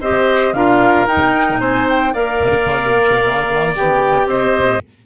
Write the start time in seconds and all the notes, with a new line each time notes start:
0.00 C4 G4 C5 D#5
0.53 D4 F4 A#4 F5
1.06 D#4 G5
1.60 C4 C5 G#5
1.89 G5
2.13 A#3 A#4 D5 F5
3.75 B3 G4 G5
4.26 C4 C5 D#5